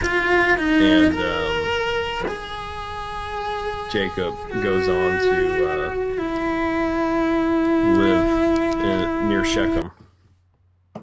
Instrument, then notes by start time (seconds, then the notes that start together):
cello
0.02 F4
0.57 D#4
1.11 A#4
2.27 G#4
4.50 F#4
6.18 E4